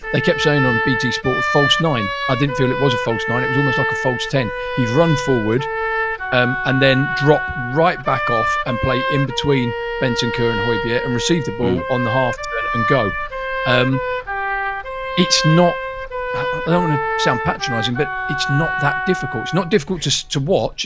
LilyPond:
\new Staff \with { instrumentName = "oboe" } { \time 4/4 \tempo 4 = 97 a'2 d''4 cis''4 | b'4 a'2 b'4~ | b'4 a'4 fis'2~ | fis'4 d''4 c''4 ais'4~ |
ais'2. c''4 | d''4. c''4 b'8 g'4 | c''2 b'4 a'4~ | a'8 g'8 fis'2. | }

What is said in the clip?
They kept saying on BT Sport false nine. I didn't feel it was a false nine. It was almost like a false ten. He'd run forward. Um, and then drop right back off and play in between Bentancur and Højbjerg and receive the ball Mm. on the half turn and go. Um, it's not I don't want to sound patronising, but it's not that difficult. It's not difficult to to watch.